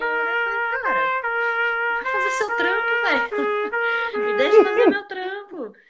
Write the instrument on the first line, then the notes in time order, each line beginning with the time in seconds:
trumpet
0.00 A#4
0.84 C5
1.22 A#4
2.04 C5
2.48 A#4
3.31 G#4
3.71 A#4
4.13 G#4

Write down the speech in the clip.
Eu olhei e falei, cara, vai fazer seu trampo, velho. Me deixa fazer meu trampo.